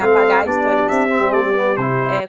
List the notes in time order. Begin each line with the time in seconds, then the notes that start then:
0.00 A3 C4 A4 F5
0.44 B3 D4 G4 D5
0.88 C4 E5
1.09 C4
1.32 G3 D5
1.54 B3
1.76 C3 E4 C5